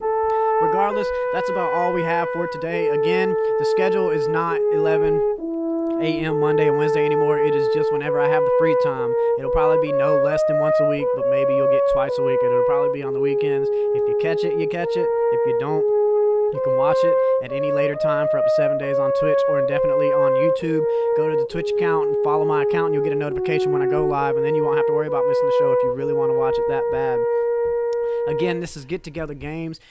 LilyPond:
\new Staff \with { instrumentName = "horn" } { \time 4/4 \tempo 4 = 67 a'4 b'2 a'4~ | a'4 gis'4 e'4 a'4~ | a'4 b'4 ais'8 b'8 cis''8 dis''8~ | dis''16 b'16 cis''4 b'4 gis'4.~ |
gis'8 ais'4 gis'4 c''4 cis''8 | dis''4 cis''4 c''4 ais'4 | gis'2 fis'4 ais'4 | b'4 ais'2. | }